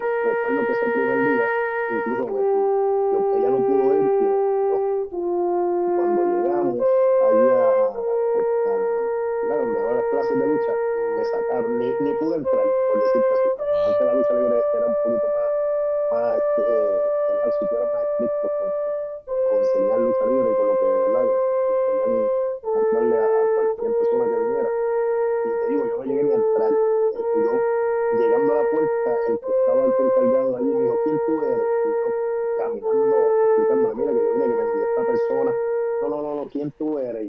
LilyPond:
\new Staff \with { instrumentName = "horn" } { \time 4/4 \tempo 4 = 53 ais'2 g'2~ | g'8 f'4. c''4 ais'4~ | ais'2. c''4 | d''1~ |
d''4 c''2. | a'4 ais'2 a'4 | ais'2 c''4 ais'4~ | ais'4 a'4 ais'2 | }